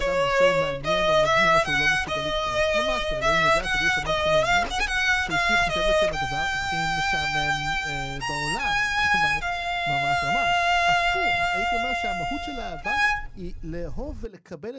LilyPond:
\new Staff \with { instrumentName = "violin" } { \time 4/4 \tempo 4 = 145 cis''2 dis''4 e''4 | fis''4 dis''2~ dis''8. e''16~ | e''8. fis''4 dis''4 f''8 fis''16 gis''16 fis''16~ | fis''8. f''4 dis''4 g''4~ g''16~ |
g''2.~ g''8. ais''16~ | ais''8. gis''2 f''4~ f''16~ | f''1~ | f''2. gis''4 | }